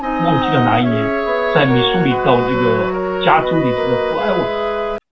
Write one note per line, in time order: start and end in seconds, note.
0.00 0.81 C4
0.00 0.83 D#4
0.00 0.84 D#5
0.00 0.41 G#5
0.41 0.81 F#5
0.81 1.23 C#4
0.81 1.68 G#4
0.81 2.09 C#5
0.81 1.65 E5
1.25 1.66 B3
1.65 2.08 A#3
1.65 4.16 F#4
1.65 2.48 F#5
2.08 2.49 G#3
2.08 2.92 B4
2.51 3.33 F#3
2.51 3.32 C#5
2.93 3.33 A#4
3.32 3.75 B3
3.32 4.98 B4
3.32 4.15 D#5
3.75 4.16 A#3
4.16 4.98 G#3
4.16 4.98 G#4
4.16 4.98 E5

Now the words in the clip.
忘记了哪一年，在密苏里到这个加州的这个 f o r e v e r